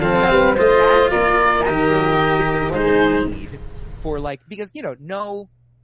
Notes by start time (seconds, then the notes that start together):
0.00 F3 C4 A4 F5
0.29 G3 B4
0.55 A3 F4 C5 D#5
1.10 A#3 A#4 D5
1.64 D#3 G4 D#5
2.71 G#3 D#4 G#4 C5